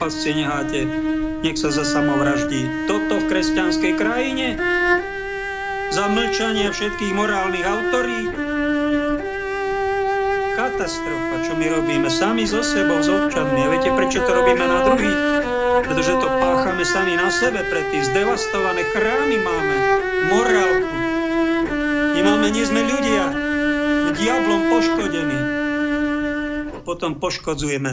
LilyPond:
\new Staff \with { instrumentName = "cello" } { \time 4/4 \tempo 4 = 72 dis'2 d'4 dis'4~ | dis'4. f'8 g'2 | f'2 d'4 g'4~ | g'4 e'2 d'4 |
c'4 b8 c'8 d'8 b8 c'4 | f'4 g'4 a'4. g'8 | fis'4 e'4 d'4 cis'4 | d'4 e'4 d'2 | }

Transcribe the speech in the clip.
pasce necháte nech sa zasamovraždí. Toto v kresťanskej krajine? Za mlčania všetkých morálnych autorít? Katastrofa, čo my robíme sami so sebou, s občanmi. A viete, prečo to robíme na druhých? Pretože to páchame sami na sebe, pre tých zdevastované chrámy máme, morálku. Nemáme, nie sme ľudia. My diablom poškodení. A potom poškodzujeme